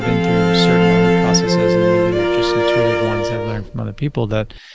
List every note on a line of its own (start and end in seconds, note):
0.00 2.16 F3
0.00 1.43 C4
0.00 2.12 A4
0.00 1.41 F5
1.43 3.55 F4
1.43 2.12 C5
2.12 3.57 A#3
2.12 3.58 A#4
2.12 3.53 D5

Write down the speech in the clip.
been through certain other processes and maybe they're just intuitive ones I've learned from other people that